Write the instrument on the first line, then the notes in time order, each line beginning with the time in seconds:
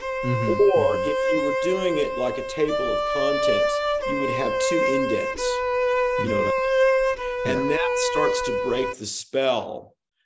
violin
0.00 C5
2.68 D5
4.01 C5
5.36 B4
6.26 C5
7.16 B4